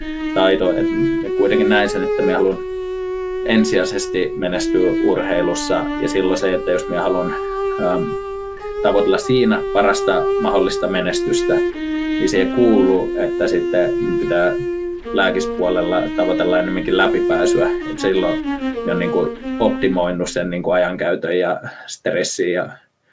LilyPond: \new Staff \with { instrumentName = "viola" } { \time 4/4 \tempo 4 = 96 dis'4 e'4 fis'4 gis'4 | fis'2.~ fis'16 e'8.~ | e'16 d'2 g'4.~ g'16~ | g'4.~ g'16 gis'4 g'4~ g'16~ |
g'4.~ g'16 f'4 dis'4 c'16~ | c'8. f'2.~ f'16 | ais4 dis'2 f'4~ | f'8 dis'16 cis'16 dis'8 cis'16 c'16 ais4 c'4 | }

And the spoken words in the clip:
taito, että me kuitenkin näin sen, että me haluan ensisijaisesti menestyä urheilussa. Ja silloin se, että jos me haluan ähm, tavoitella siinä parasta mahdollista menestystä, niin siihen kuuluu, että sitten pitää lääkispuolella tavoitella enemmänkin läpipääsyä, että silloin me on niin kuin optimoinut sen niin kuin ajankäytön ja stressin ja